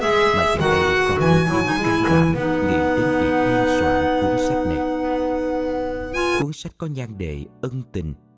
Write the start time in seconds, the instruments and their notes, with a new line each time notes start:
0.00 double bass G#3, clarinet G#4, trumpet B4, violin E5
0.59 double bass D#3, clarinet F#4, violin F#5
1.19 double bass E3, violin G#5
1.47 double bass F#3, clarinet E4
1.63 clarinet D#4
1.76 double bass G#3, clarinet E4
2.08 double bass E3
2.33 double bass B3, clarinet D#4, violin F#5
6.13 clarinet F4, violin G#5